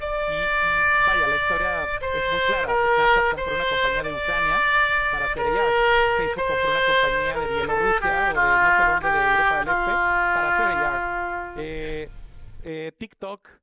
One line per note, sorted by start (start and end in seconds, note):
0.00 2.00 D5
2.01 2.67 C5
2.67 3.34 A#4
3.37 4.03 C5
4.03 5.36 D5
5.37 6.37 A#4
6.37 7.34 C5
7.34 7.67 A#4
7.68 8.00 A4
8.00 8.34 G4
8.34 9.01 F4
9.01 9.65 G4
9.65 11.65 F4